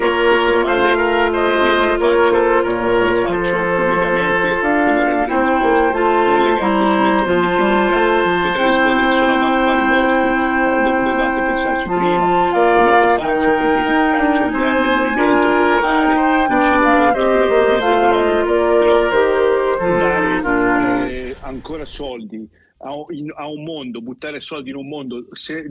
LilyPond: <<
  \new Staff \with { instrumentName = "flute" } { \time 4/4 \tempo 4 = 91 cis''4 f''4 dis''4 cis''8 c''8 | cis''4 c''2 f''4 | g''4 a''4 ais''4 a''4~ | a''4 g''2.~ |
g''2 a''4 f''4 | g''2 gis''2 | g''4. f''8 dis''4 f''8 dis''8 | d''4 c''2 ais'4 | }
  \new Staff \with { instrumentName = "oboe" } { \time 4/4 ais'4 c''8 ais'8 c''4 ais'8 a'8 | ais'4 a'2. | c''1~ | c''1~ |
c''2. d''4 | ais'2 c''4 ais'4~ | ais'8 c''8 d''4 c''2 | ais'2 a'4 f'4 | }
  \new Staff \with { instrumentName = "clarinet" } { \time 4/4 f'1~ | f'1 | e'4 f'4 e'4 f'4~ | f'4 e'2.~ |
e'2 f'2 | dis'2. f'4 | dis'4 d'4 g'4 f'4~ | f'4 g'4 f'8 dis'8 d'4 | }
  \new Staff \with { instrumentName = "bassoon" } { \time 4/4 ais4 a2 ais4 | ais,4 f2 d'4 | c'8 ais8 a4 g4 f8 g8 | a8 f8 c'2.~ |
c'2 f4 ais4 | dis4 dis'8 d'8 c'4 d'4 | dis'4 b4 c'8 ais8 a4 | ais4 dis4 f4 ais,4 | }
>>